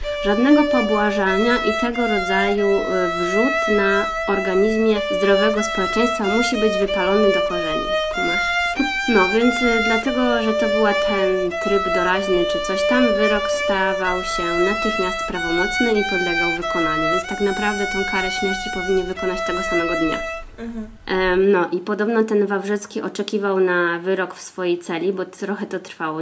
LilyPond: \new Staff \with { instrumentName = "violin" } { \time 4/4 \tempo 4 = 94 d''2 e''4 f''4 | e''2.~ e''8. d''16~ | d''8. e''4 f''8 dis''8 d''4 dis''16~ | dis''8. f''4 g''4 f''4 d''16~ |
d''2 e''4 d''4~ | d''2 e''2 | fis''4 g''4 e''4 fis''4~ | fis''2 e''2 | }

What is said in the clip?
żadnego pobłażania i tego rodzaju y, wrzut na organizmie zdrowego społeczeństwa musi być wypalony do korzeni. Kumasz? No, więc y, dlatego, że to była ten tryb doraźny czy coś tam, wyrok stawał się natychmiast prawomocny i podlegał wykonaniu, więc tak naprawdę tą karę śmierci powinni wykonać tego samego dnia. No i podobno ten Wawrzecki oczekiwał na wyrok w swojej celi, bo trochę to trwało,